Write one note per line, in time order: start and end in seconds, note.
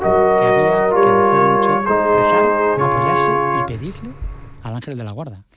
0.00 0.93 F#3
0.00 0.90 F#4
0.00 1.83 A#4
0.00 0.95 D#5
0.90 1.85 G3
0.90 1.82 F4
0.90 1.85 C#5
1.83 2.76 G#3
1.83 2.79 D#4
1.83 3.68 G#4
1.83 2.77 C5
2.76 3.68 C#3
2.76 3.71 F4
2.76 3.70 C#5